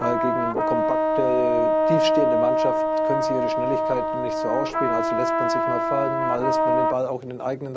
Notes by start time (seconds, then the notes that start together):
0.00 E4
0.57 D#4
4.72 E4
6.40 D#4